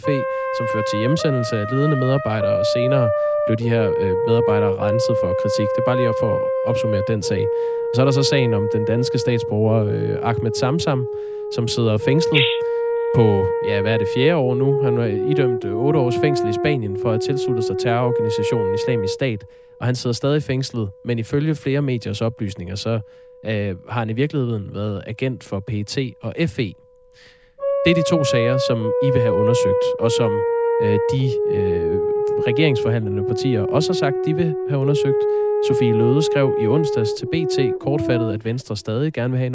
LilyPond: \new Staff \with { instrumentName = "horn" } { \time 4/4 \tempo 4 = 50 c''4 dis''4 d''4 ais'4 | c''2 ais'2 | gis'2 ais'2 | gis'8 fis'8 f'4 fis'4 ais'4 |
b'1~ | b'2. cis''4 | b'4 ais'4 gis'4. fis'8~ | fis'4 gis'2 fis'8 e'8 | }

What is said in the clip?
FE, som førte til hjemsendelse af ledende medarbejdere, og senere blev de her øh, medarbejdere renset for kritik. Det er bare lige at få opsummeret den sag. Og så er der så sagen om den danske statsborger øh, Ahmed Samsam, som sidder fængslet på, ja, hvad er det, fjerde år nu. Han er idømt øh, otte års fængsel i Spanien for at tilslutte sig terrororganisationen Islamisk Stat, og han sidder stadig fængslet, men ifølge flere mediers oplysninger, så øh, har han i virkeligheden været agent for PET og FE. Det er de to sager, som I vil have undersøgt, og som øh, de øh, regeringsforhandlende partier også har sagt, de vil have undersøgt. Sofie Løde skrev i onsdags til BT kortfattet, at Venstre stadig gerne vil have en